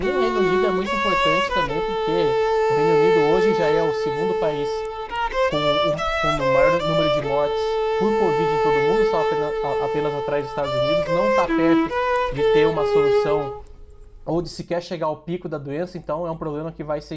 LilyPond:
\new Staff \with { instrumentName = "violin" } { \time 4/4 \tempo 4 = 141 fis'2 cis''4. b'8 | a'1~ | a'1 | ais'8 c''8 d''4 e''4 c''4 |
d''4 a'2.~ | a'1~ | a'4 d''4 c''4 e'4 | b'4 a'4 gis'2 | }